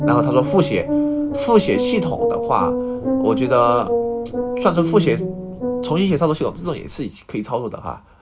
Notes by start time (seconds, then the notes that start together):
0.00 D4
0.44 C#4
0.86 D4
1.30 C#4
1.73 B3
2.18 A#3
2.58 B3
3.04 C4
3.44 C#4
3.65 B3
3.86 A#3
4.33 B3
4.75 E3
5.18 F#3
5.60 B3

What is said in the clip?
然后他说复写复写系统的话，我觉得算成复写重新写操作系统，这种也是可以操作的哈。